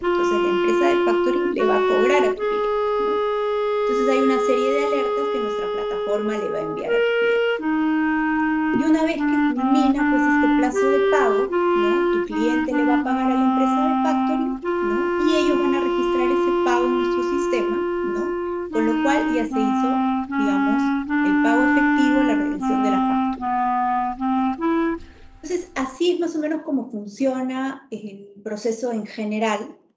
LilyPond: \new Staff \with { instrumentName = "clarinet" } { \time 4/4 \tempo 4 = 77 f'2 fis'4 gis'4~ | gis'1~ | gis'8. ais'4 dis'2 d'16~ | d'16 c'8 d'4 g'4 f'4 dis'16~ |
dis'16 d'8 c'2 f'4~ f'16~ | f'1 | dis'4 c'4 cis'4 d'4~ | d'4 c'4 b4 c'8 e'8 | }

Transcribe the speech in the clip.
Entonces, la empresa de factoring le va a cobrar a tu cliente, ¿no? Entonces, hay una serie de alertas que nuestra plataforma le va a enviar a tu cliente. Y una vez que culmina, pues, este plazo de pago, ¿no? Tu cliente le va a pagar a la empresa de factoring ¿no? Y ellos van a registrar ese pago en nuestro sistema, ¿no? Con lo cual ya se hizo, digamos, el pago efectivo, la redención de la factura. Entonces, así es más o menos como funciona el proceso en general,